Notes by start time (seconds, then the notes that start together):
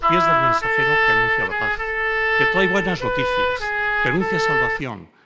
0.01 E4
0.61 A4
1.49 G#4
1.78 A4
3.00 B4
3.59 G#4
4.19 A4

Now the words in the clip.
pies del mensajero que anuncia la paz, que trae buenas noticias, que anuncia salvación,